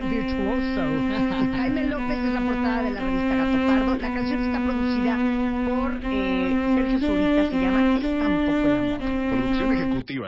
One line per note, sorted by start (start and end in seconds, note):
0.00 1.96 C4
1.96 2.96 B3
2.99 3.99 C4
4.00 6.00 B3
6.02 7.01 C4
7.01 7.50 D4
7.50 8.00 C4
8.01 9.00 D4
9.00 10.00 C4